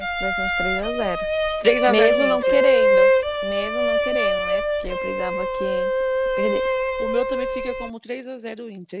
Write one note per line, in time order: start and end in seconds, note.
0.00 0.81 F5
0.82 1.63 D#5
1.64 2.41 D5
2.41 3.22 C5
3.22 4.84 D5
4.89 7.90 C5